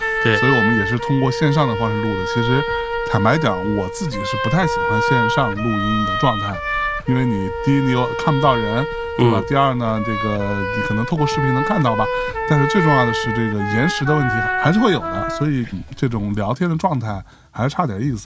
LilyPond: \new Staff \with { instrumentName = "oboe" } { \time 4/4 \tempo 4 = 124 a'2 ais'2~ | ais'1~ | ais'8 c''4 ais'2 dis''8~ | dis''4. d''4 ais'4.~ |
ais'1~ | ais'8 cis''4 b'4. a'4~ | a'8 b'4 a'2~ a'8 | gis'4 fis'2 e'4 | }